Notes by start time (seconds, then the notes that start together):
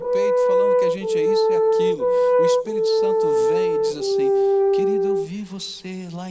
0.00 B4
1.00 A4
1.98 B4
2.65 A4
3.97 G4